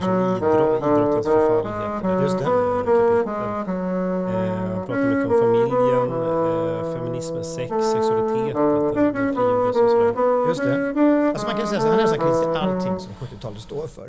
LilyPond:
\new Staff \with { instrumentName = "bassoon" } { \time 4/4 \tempo 4 = 148 fis4 dis4 d4 dis4 | gis4 fis4 b4 ais4 | gis4 fis2. | cis'4 ais4 b4 e4~ |
e2. a4~ | a4 d4 d'8 cis'8 b4 | ais4 b4 cis'4 d'4 | gis4 a4 e4 fis4 | }